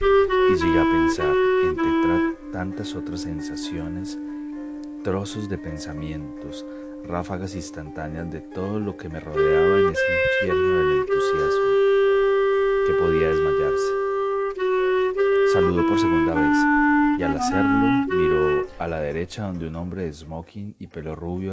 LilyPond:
\new Staff \with { instrumentName = "clarinet" } { \time 4/4 \tempo 4 = 103 g'8 fis'8 e'4 fis'4 e'4 | d'1~ | d'1~ | d'1 |
g'4 c''4 fis'4 g'4~ | g'1~ | g'4 fis'4 g'4 e'4 | d'4. cis'16 b16 cis'4 fis'4 | }